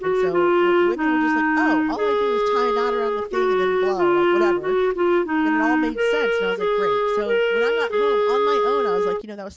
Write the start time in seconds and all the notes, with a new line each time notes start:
0.00 F#4
0.31 F4
0.95 D#4
1.95 G#4
3.31 F#4
3.95 F4
4.60 F#4
4.95 F4
5.25 D#4
5.94 A#4
6.58 G#4
7.25 A#4
7.89 G#4